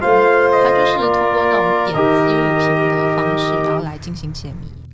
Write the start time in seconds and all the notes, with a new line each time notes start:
0.00 A3 F4 C5 F5
0.51 D#5
0.96 A#3 A#4 D5
1.93 D#3 G4 D#5